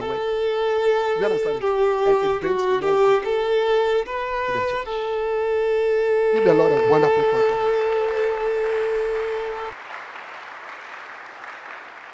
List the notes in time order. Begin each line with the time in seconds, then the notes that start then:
0.00 A4
1.61 G4
2.43 F#4
2.82 G4
3.24 A4
4.06 B4
4.85 A4